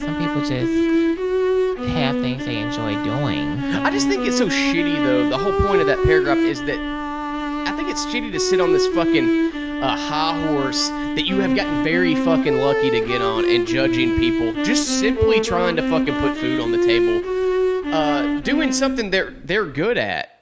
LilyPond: \new Staff \with { instrumentName = "viola" } { \time 4/4 \tempo 4 = 101 d'4 e'4 fis'4 b4 | d'2 cis'4 b8 cis'8 | d'4 g'4 fis'8 e'8 d'4~ | d'2 fis'4 e'4 |
d'2. c'8 d'8 | c'4 a'4 g'8 f'8 e'4~ | e'8 d'8 c'8 a8 ais8 c'8 d'8 dis'8 | f'4 fis'4 d'4 c'4 | }